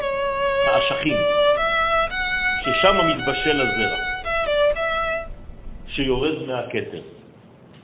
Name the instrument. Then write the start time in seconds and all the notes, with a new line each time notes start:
violin
0.00 C#5
1.08 D5
1.56 E5
2.10 F#5
2.63 E5
3.18 F#5
4.24 E5
4.46 D5
4.75 E5